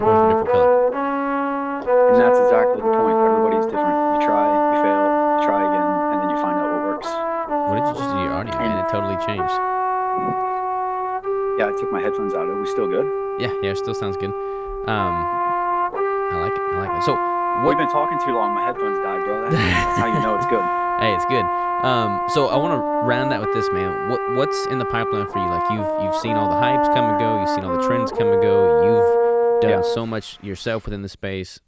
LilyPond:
\new Staff \with { instrumentName = "trombone" } { \time 4/4 \tempo 4 = 64 a8 b8 cis'4 b4 a4 | d'2.~ d'8 e'8 | d'8 cis'8 e'4 fis'2 | g'1 |
f'4 g'4 f'2 | g'4 f'2. | d'4 g'2 f'8 dis'8 | d'4. c'8 ais2 | }